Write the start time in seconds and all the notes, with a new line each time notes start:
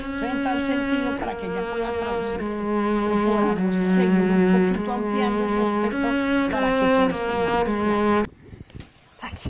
0.00 C#4
1.21 A#3
2.39 G#3
3.57 F#3
4.76 G#3
5.91 C#4
6.52 C4
7.10 A#3
7.66 G#3